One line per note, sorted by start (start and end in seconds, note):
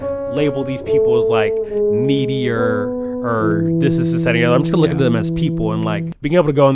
0.00 0.84 C#4
0.86 1.69 A3
1.69 2.54 G#3
2.56 3.38 B3
3.38 6.12 E3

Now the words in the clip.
label these people as like needy or or this is this that, and the other. I'm just gonna look at them as people and like being able to go in